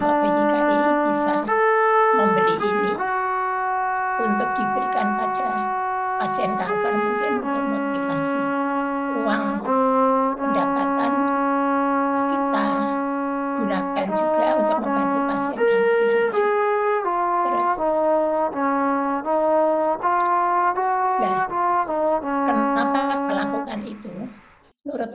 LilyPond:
\new Staff \with { instrumentName = "trombone" } { \time 4/4 \tempo 4 = 81 d'2 a'4. gis'8 | fis'1~ | fis'4 gis'4 cis'2~ | cis'4 c'4 cis'2~ |
cis'2. dis'4 | cis'4 ais'4 gis'4 f'4 | dis'4 cis'4 dis'4 f'4 | fis'4 f'8 dis'8 cis'2 | }